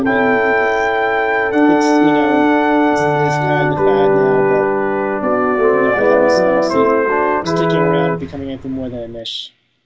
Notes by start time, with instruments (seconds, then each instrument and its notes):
0.00 tuba C#4, trombone E4, horn A4, trumpet G5
1.51 tuba D4, trombone D4, trumpet F#5
2.98 tuba D3
3.40 horn F#4
3.75 tuba G3, horn G4, trumpet B4
5.21 tuba B3, horn F#4, trumpet D5
5.57 tuba A3, trombone C4
5.96 tuba G#3, trombone B3, horn E4
6.35 tuba F#3
6.69 tuba A3, trombone C4, trumpet C5
7.05 trombone D4, horn F#4
7.42 tuba E3, trombone E4, horn G#4, trumpet B4